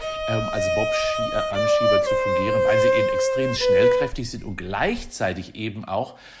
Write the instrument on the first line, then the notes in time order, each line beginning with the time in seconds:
violin
0.00 D#5
1.54 D5
2.05 C5
3.59 B4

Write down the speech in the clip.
ähm, als Bob-Anschieber zu fungieren, weil sie eben extrem schnellkräftig sind und gleichzeitig eben auch